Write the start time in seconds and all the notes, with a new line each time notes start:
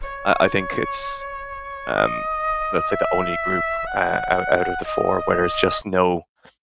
0.01 C#5
1.95 D#5
2.89 E5
3.86 F#5
4.83 D#5